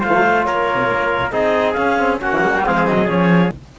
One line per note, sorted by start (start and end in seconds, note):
0.00 0.46 A3
0.00 1.31 F4
0.00 0.44 C5
0.00 0.45 F5
0.45 1.32 A#3
0.45 1.32 A#4
0.45 1.30 C#5
1.30 1.75 C4
1.30 1.75 D#4
1.30 2.20 G#4
1.30 1.72 D#5
1.72 1.97 C#4
1.72 2.20 C#4
1.72 2.16 F5
1.98 2.19 C4
2.19 2.65 A#3
2.19 2.63 C#4
2.19 2.64 F#4
2.19 2.65 F#5
2.64 2.86 G#3
2.64 3.07 C4
2.64 3.51 G#4
2.64 2.86 F5
2.86 3.08 F#3
2.86 3.07 D#5
3.07 3.51 F3
3.07 3.51 C#4
3.07 3.51 C#5